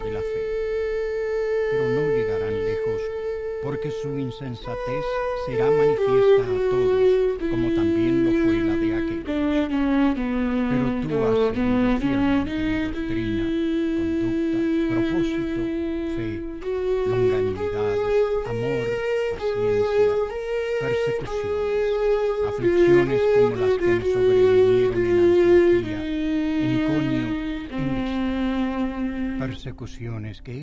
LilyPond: \new Staff \with { instrumentName = "viola" } { \time 4/4 \tempo 4 = 65 a'1~ | a'4 b'4 a'8 g'8 fis'4 | e'2 d'8 cis'8 b4 | a8 b8 cis'8 dis'8 e'2~ |
e'2 fis'4 gis'4 | ais'4 gis'4 ais'4 gis'4~ | gis'8 f'8 gis'8 fis'16 f'16 fis'4 f'4 | dis'2 c'2 | }